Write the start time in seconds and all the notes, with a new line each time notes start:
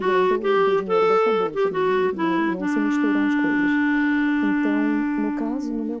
0.00 F#4
0.41 G4
0.86 A4
1.53 G4
1.71 F#4
2.14 E4
2.58 D4